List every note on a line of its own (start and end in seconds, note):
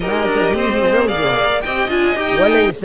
0.00 0.25 D#4
0.00 0.81 G4
0.00 0.55 A#4
0.00 1.06 D#5
0.25 0.52 D4
0.54 1.08 C4
0.54 1.07 C5
0.81 1.63 G#4
1.07 1.62 A#3
1.07 1.62 D5
1.07 1.61 F5
1.61 1.87 C4
1.61 1.89 G4
1.61 2.71 D#5
1.61 1.89 G5
1.87 2.15 D4
1.87 2.15 F4
1.87 2.17 G#5
2.15 2.71 D#4
2.15 2.42 G4
2.15 2.71 G5
2.49 2.71 G#4